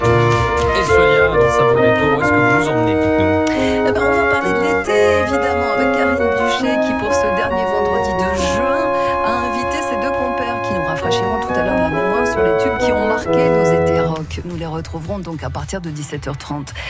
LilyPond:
<<
  \new Staff \with { instrumentName = "trumpet" } { \time 4/4 \tempo 4 = 136 d''4. dis''8 f''4 d''4 | dis''4 f''4 fis''2~ | fis''4 f''4 fis''8 f''8 dis''4 | f''2 fis''4 gis''4~ |
gis''4 ais''2 gis''4~ | gis''1~ | gis''4 ais''4 gis''2 | fis''2 e''2 | }
  \new Staff \with { instrumentName = "horn" } { \time 4/4 ais'2 c''4 ais'4~ | ais'8 a'8 ais'2. | gis'2 ais'4 c''4 | cis''2. dis''4 |
cis''1~ | cis''1~ | cis''2 dis''4 gis'4 | cis''4 b'8 a'8 gis'2 | }
  \new Staff \with { instrumentName = "trombone" } { \time 4/4 f'1 | dis'4 f'4 dis'2~ | dis'4 cis'2 gis'4~ | gis'2 fis'8 f'8 dis'4 |
f'4 fis'2 f'4~ | f'1~ | f'4 fis'4. dis'8 e'4~ | e'4 dis'4 b2 | }
  \new Staff \with { instrumentName = "tuba" } { \time 4/4 ais,4 ais4 a4 ais4 | c'4 d'4 dis'2 | c'4 cis'4 fis4 gis4 | cis'4 c'4 ais4 c'4 |
cis'4 fis8 gis8 ais8 fis8 cis'4~ | cis'1~ | cis'4 ais4 b8 c'8 cis'8 b8 | a4 b4 e2 | }
>>